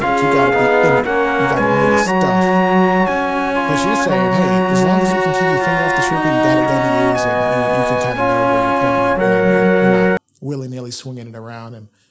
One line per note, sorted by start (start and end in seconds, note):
0.00 0.53 C#4
0.00 0.52 F4
0.00 1.05 G#4
0.00 1.02 F5
0.53 1.03 B3
0.53 1.04 D#4
1.05 1.57 A#3
1.05 2.06 C#4
1.05 1.53 A#4
1.05 1.56 F#5
1.53 2.05 G#3
1.53 2.04 B4
1.53 2.07 G#5
2.04 3.07 F#3
2.04 3.55 F#4
2.04 6.11 C#5
2.04 3.06 A#5
3.06 4.08 C#4
3.06 4.08 G#5
3.55 4.06 F4
4.08 5.09 F#3
4.08 8.15 F#4
4.08 7.14 A#5
5.10 5.60 F#4
5.60 6.11 F4
6.13 6.64 D#4
6.13 8.15 D#5
6.65 7.15 C#4
7.14 8.15 B3
7.14 9.17 G#5
8.15 9.15 C#4
8.15 9.18 F4
8.15 10.17 C#5
9.15 10.17 F#3
9.15 10.17 A#4
9.15 10.17 F#5